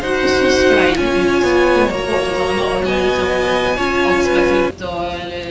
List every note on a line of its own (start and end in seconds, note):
0.00 0.95 D#4
0.00 0.95 F#4
0.00 0.94 C5
0.00 0.96 F#5
0.95 1.42 C#4
0.95 1.88 F4
0.95 2.85 C#5
0.95 1.90 G#5
1.42 1.89 B3
1.89 2.83 A#3
1.89 3.78 F#4
1.89 2.85 A#5
2.84 3.78 B3
2.84 3.76 D#5
2.84 4.71 G#5
3.76 4.71 C#4
3.76 4.71 F4
3.76 4.23 C#5
4.23 4.70 B4